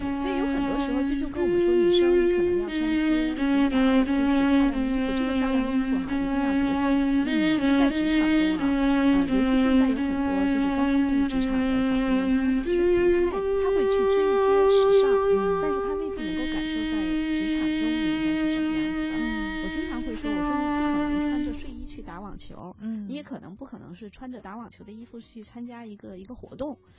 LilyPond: \new Staff \with { instrumentName = "viola" } { \time 4/4 \tempo 4 = 89 cis'2 f'2 | dis'4 cis'8 c'8 cis'4 c'4~ | c'4 cis'4.~ cis'16 dis'8 cis'8 dis'16~ | dis'8. cis'4 c'4 cis'4~ cis'16~ |
cis'8. c'2 f'4 g'16~ | g'1 | dis'1~ | dis'2 d'2 | }